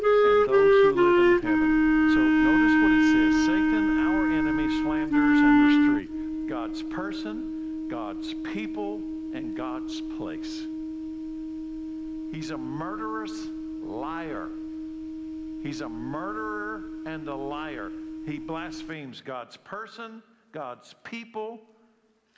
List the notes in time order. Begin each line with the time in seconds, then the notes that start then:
0.00 G#4
0.49 G4
0.94 F4
1.42 D#4
5.09 D4
6.00 D#4